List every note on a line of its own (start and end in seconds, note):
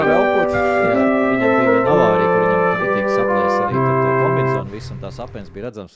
0.00 0.92 B3
0.00 1.39 G4
0.00 1.38 D5
0.00 0.46 G5
0.52 0.95 F5
0.92 1.84 C4
0.92 1.86 E5
1.38 1.63 A4
1.38 2.77 C5
1.65 1.84 A#4
1.84 2.78 F3
1.84 2.77 A4
1.84 3.70 D5
2.78 3.69 G3
2.78 3.24 G4
2.78 3.71 B4
3.27 3.72 F4
3.69 4.62 C3
3.69 4.65 E4
3.69 4.64 G4
3.69 4.63 C5